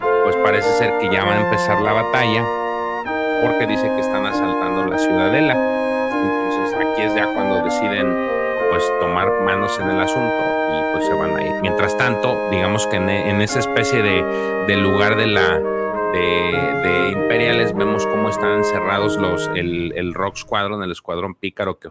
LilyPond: <<
  \new Staff \with { instrumentName = "trumpet" } { \time 4/4 \tempo 4 = 98 f''2 a''4 ais''4~ | ais''4 g''4 gis''2 | g''4 gis''2 g''4~ | g''8 f''8 dis''2 d''4 |
g''2 ais''4 gis''4~ | gis''2 f''4 dis''4~ | dis''4. cis''8 c''4 f''4 | dis''4 cis''4 c''4 ais'4 | }
  \new Staff \with { instrumentName = "horn" } { \time 4/4 c''4 ais'4 c''4 d''4~ | d''4 ais'4 c''4 ais'4~ | ais'4 c''4 ais'4. c''8 | d''4 c''2 ais'4~ |
ais'2. c''4~ | c''2 gis'4 ais'4 | gis'4 ais'4 gis'2 | g'8 gis'8 ais'4 gis'2 | }
  \new Staff \with { instrumentName = "trombone" } { \time 4/4 f'8 c'8 d'8. dis'16 f'2~ | f'4 dis'2 f'4 | dis'2 f'4 dis'4 | d'4 g'4 f'2 |
dis'1~ | dis'2 cis'2 | c'4 ais8 dis'4. cis'8 c'8 | ais4 dis'2. | }
  \new Staff \with { instrumentName = "tuba" } { \time 4/4 a4 ais4 f4 ais4~ | ais4 dis'8 d'8 c'4 d'4 | dis'4 c'4 d'4 dis'4 | b4 c'8 ais8 a4 ais4 |
dis'2 g4 gis4~ | gis2 cis'4 g4 | gis4 g4 gis4 cis4 | dis8 f8 g4 gis4 dis4 | }
>>